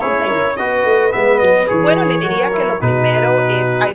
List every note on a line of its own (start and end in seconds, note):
0.00 0.58 C#4
0.00 0.55 E4
0.00 0.25 G#4
0.00 0.56 C#5
0.27 0.55 A#4
0.56 0.84 B3
0.56 1.11 F#4
0.56 2.24 B4
0.56 1.12 D#5
0.84 1.12 A3
1.11 1.41 G#3
1.11 1.66 B3
1.11 1.38 E5
1.38 1.69 F#3
1.38 1.66 D#5
1.66 2.24 E3
1.66 2.22 G#4
1.66 2.81 C#5
2.22 2.80 F#3
2.22 2.50 F#4
2.22 2.80 A#4
2.53 2.80 E4
2.80 3.91 B2
2.80 3.91 D#4
2.80 3.91 F#4
2.80 3.91 B4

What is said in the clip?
a un taller? Bueno, le diría que lo primero es, hay